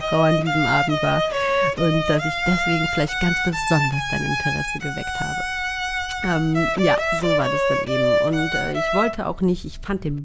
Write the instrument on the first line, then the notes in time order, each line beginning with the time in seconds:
violin
0.00 D#5
0.45 F5
0.88 D#5
1.31 C#5
1.77 D#5
2.18 F5
3.08 F#5
3.52 A5
3.92 G#5
4.80 F#5
6.54 E5
6.78 D5
6.98 E5
7.22 D5
7.42 C#5
7.86 D5
8.32 F#5
8.74 E5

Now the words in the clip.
Frau an diesem Abend war. Und dass ich deswegen vielleicht ganz besonders dein Interesse geweckt habe. Ähm, ja, so war das dann eben. Und äh, ich wollte auch nicht, ich fand den